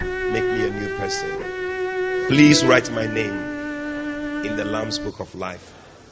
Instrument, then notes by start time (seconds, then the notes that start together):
cello
0.00 F#4
0.69 G4
1.42 F#4
2.32 E4
2.80 D4